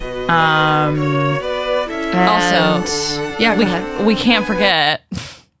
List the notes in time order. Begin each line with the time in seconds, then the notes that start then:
0.00 B2 F#4 B4 D#5
0.48 B3
0.95 A#3 C#5
1.41 B3 B4 D5
1.85 C#4 E4 A4 E5
2.34 D4 F#5
2.88 D3
3.30 D4
3.79 C4
4.24 B3 B4 G#5